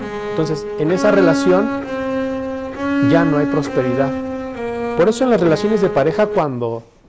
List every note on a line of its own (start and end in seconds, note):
0.00 0.91 G#3
0.92 1.83 C#4
1.83 2.74 C4
2.75 3.66 C#4
3.67 4.55 C4
4.55 5.45 A#3
5.46 6.37 G#3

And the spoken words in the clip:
Entonces, en esa relación ya no hay prosperidad. Por eso en las relaciones de pareja, cuando